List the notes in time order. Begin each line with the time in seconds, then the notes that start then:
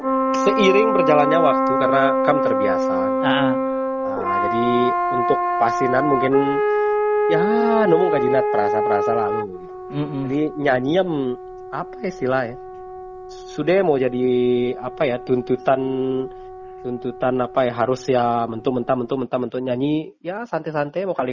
0.00 C4
4.22 F4
6.31 G#4
9.47 F#4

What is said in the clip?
Seiring berjalannya waktu karena kam terbiasa. Uh -uh. Uh, jadi untuk pasinan mungkin ya nomong kajinat perasa-perasa lalu. Gitu. Mm -mm. Jadi nyanyi apa istilah ya? Sudah mau jadi apa ya tuntutan tuntutan apa ya harus ya mentu mentah mentu mentah mentu nyanyi ya santai-santai mau kali